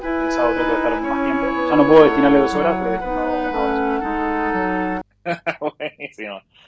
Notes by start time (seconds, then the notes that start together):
0.00 E4 B4 G#5
0.55 D#4
1.02 C#4 C#5
1.54 B3
1.98 A3 F#5
2.51 F#3
3.00 B3 D#4 B4
3.51 A3 C#4
3.99 G#3 D#4 A4
4.52 F#3